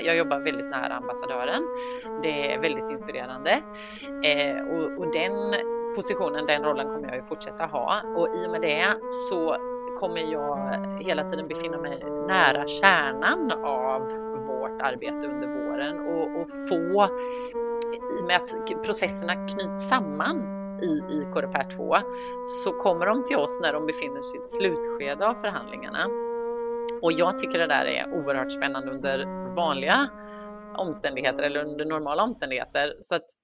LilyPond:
\new Staff \with { instrumentName = "bassoon" } { \time 4/4 \tempo 4 = 60 cis'4 b4 a4 gis4 | cis'4 ais4 b8 a8 gis4 | a4 b4 a8 g8 fis8 e8 | d4 a2 d'4~ |
d'8 cis'8 b8 ais8 b8 a8 g4~ | g4 fis4 b2~ | b8 ais8 gis4 ais4 c'4 | cis'4 fis4 gis4 cis4 | }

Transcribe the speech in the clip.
Jag jobbar väldigt nära ambassadören. Det är väldigt inspirerande eh, och, och, den positionen, den rollen kommer jag ju fortsätta ha och i och med det så kommer jag hela tiden befinna mig nära kärnan av vårt arbete under våren och, och få i och med att processerna knyts samman i, i Coreper 2 så kommer de till oss när de befinner sig i ett slutskede av förhandlingarna. Och jag tycker det där är oerhört spännande under vanliga omständigheter eller under normala omständigheter. Så att